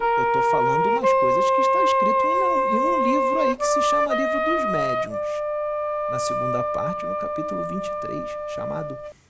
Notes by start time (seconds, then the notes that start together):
0.00 A#4
1.01 C5
3.58 D5
4.08 D#5
5.08 D5